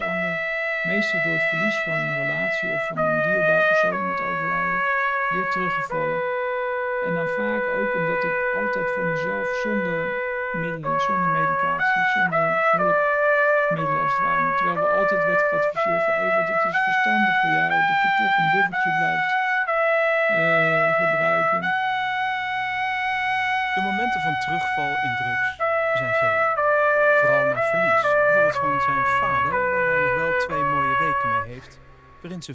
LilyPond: \new Staff \with { instrumentName = "trumpet" } { \time 4/4 \tempo 4 = 61 e''2. dis''4 | cis''2 b'2~ | b'2. cis''4 | fis''8 e''8 d''4 cis''4 d''4 |
e''4 fis''4 g''4 fis''4 | e''2 fis''2~ | fis''2 e''4 d''4 | e''8 d''8 cis''4 b'4 cis''4 | }